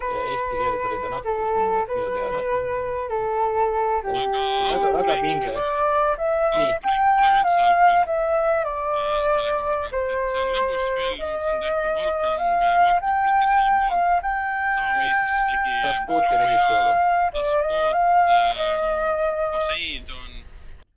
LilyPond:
\new Staff \with { instrumentName = "flute" } { \time 4/4 \tempo 4 = 97 b'2 a'4 b'4~ | b'4 a'4. g'4.~ | g'4 d''4 e''4 g''4 | f''4 e''4 d''2 |
c''2 dis''2 | f''4 g''4. f''8 g''4~ | g''2 f''2 | d''8 dis''8 f''4 dis''2 | }